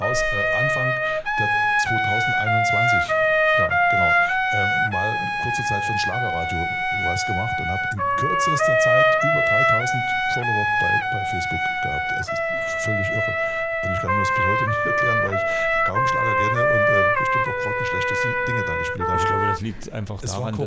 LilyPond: \new Staff \with { instrumentName = "trumpet" } { \time 4/4 \tempo 4 = 98 dis''2 gis''4 fis''4 | f''4 dis''4 f''4 fis''4 | gis''2 fis''2~ | fis''4 cis''4 dis''4 e''4 |
fis''4 gis''4 fis''2 | e''2. c''4 | d''4 e''4 c''4 d''4 | c''8 b'2~ b'8 a'4 | }